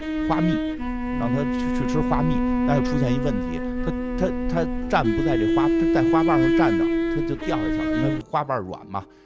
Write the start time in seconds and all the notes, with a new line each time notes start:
0.00 D#4
0.78 B3
5.04 E4
7.40 D#4